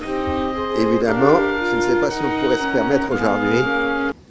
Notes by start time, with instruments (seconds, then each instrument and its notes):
0.00 double bass C4, viola D#4, saxophone G4, oboe D#5
0.53 viola G#4, saxophone C5
1.05 double bass D4, viola G4, saxophone A#4, oboe F5
1.60 viola F4
2.08 double bass D#4, viola D#4, oboe F#5
2.59 viola C#4
3.11 double bass G#3, viola B3, saxophone G#4, oboe F5
3.61 double bass A#3, viola C#4